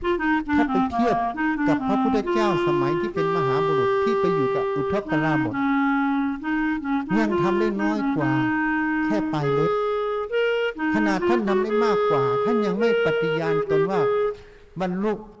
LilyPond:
\new Staff \with { instrumentName = "clarinet" } { \time 4/4 \tempo 4 = 134 f'8 dis'8 d'8 c'8 ais4 dis'8 d'8 | c'4 f'2 g'4~ | g'2.~ g'16 dis'8.~ | dis'16 cis'2 dis'4 cis'8 dis'16~ |
dis'16 f'4 dis'8 cis'8 dis'4.~ dis'16~ | dis'4 gis'2 ais'4 | dis'4 f'8 fis'8 gis'2~ | gis'8 ais'4. gis'8 g'8 gis'4 | }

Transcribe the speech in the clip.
ถ้าไปเทียบกับพระพุทธเจ้าสมัยที่เป็นมหาบุรุษที่ไปอยู่กับอุทกราบทยังทำได้น้อยกว่าแค่ปลายเล็บขนาดท่านทำได้มากกว่า ท่านยังไม่ปฏิญาณตนว่าบรรลุ